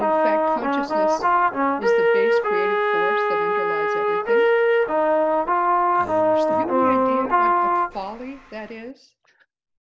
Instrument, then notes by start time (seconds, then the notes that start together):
trombone
0.00 D#4
0.62 C#4
0.89 D#4
1.21 F4
1.53 C#4
1.82 A#4
2.43 G#4
4.26 A#4
4.88 D#4
5.46 F4
6.07 D#4
6.68 C4
7.30 F4